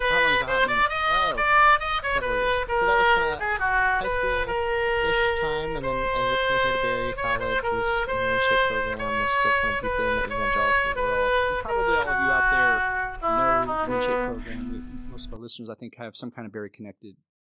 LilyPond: \new Staff \with { instrumentName = "oboe" } { \time 4/4 \tempo 4 = 134 b'4 c''8 d''8 dis''4 d''4 | dis''8 cis''8 b'4 ais'4. gis'8 | fis'4 b'4 ais'2~ | ais'4 c''2. |
cis''8 c''8 ais'4 c''2 | cis''2 b'4 cis''4~ | cis''8 b'4. ais'4 fis'4~ | fis'4. e'4 dis'8 b4 | }